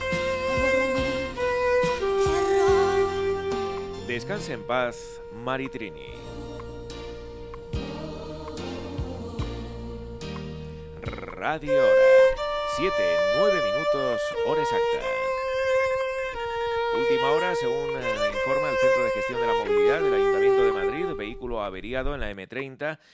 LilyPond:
\new Staff \with { instrumentName = "violin" } { \time 4/4 \tempo 4 = 90 c''2 b'4 g'4~ | g'2 ais'2~ | ais'1~ | ais'1~ |
ais'4. c''4 d''4.~ | d''4. ais'4 c''4.~ | c''8 ais'2~ ais'8 c''16 d''16 c''8~ | c''4 ais'8 gis'8 g'2 | }